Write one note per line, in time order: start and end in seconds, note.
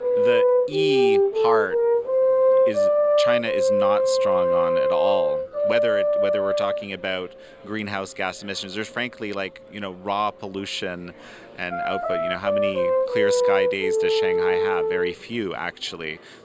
0.00 0.69 B4
0.71 1.32 G4
1.32 1.66 A4
1.69 2.03 A#4
2.04 2.73 C5
2.73 3.42 D5
3.44 5.51 C5
5.53 6.88 D5
6.88 11.69 C5
11.69 12.03 F5
12.03 12.37 E5
12.43 12.74 D5
12.74 13.08 C5
13.08 13.76 B4
13.79 15.17 A4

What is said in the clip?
the E part is China is not strong on at all whether it whether we're talking about greenhouse gas emissions there's frankly like you know raw pollution and output. You know how many clear sky days does shanghai have? Very few actually.